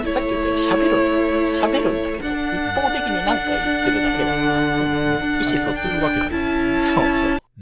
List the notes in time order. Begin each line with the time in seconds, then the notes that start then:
0.00 A3 E4 A4 C#5
2.21 D4 F#5
4.16 D3
5.20 D4
5.75 G5
6.30 C#4 E4 A5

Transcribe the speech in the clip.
さっき言ったように喋るんですよ。喋るんだけど、一方的になんか言ってるだけだから、そうですね。意思疎通するわけじゃないからね。そうそう。